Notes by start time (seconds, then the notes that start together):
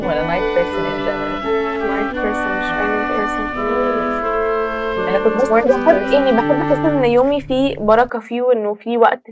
0.00 B3 D4 B4 F#5
0.37 A3
0.71 G3 E5
1.40 A3 C#4 A4
1.79 G4
2.09 B3 D4 F#4
2.15 D5
3.53 G#3 B3 E4
4.21 A3 C5
4.95 F#3 D4
5.66 G3 B3 G4 B4
6.01 C4
6.34 D3 D4 A4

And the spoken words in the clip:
ولا night person in general night person مش morning person. خالص. أنا كنت بس بحب يعني بحب أحس إن يومي فيه بركة فيه وإنه فيه وقت